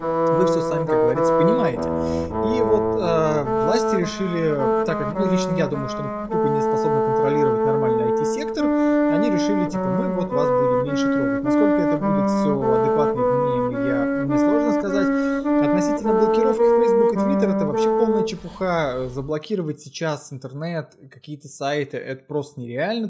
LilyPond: \new Staff \with { instrumentName = "bassoon" } { \time 4/4 \tempo 4 = 105 e4. dis8 e4 e,4 | a,2 a4 gis4 | a8 gis8 fis4 gis4 a4~ | a2. d'4~ |
d'4 fis4 b4 cis'4 | d'4 g4 a4 b4 | cis'4 d'4 cis'4 d'4 | a4 ais4 g4 a4 | }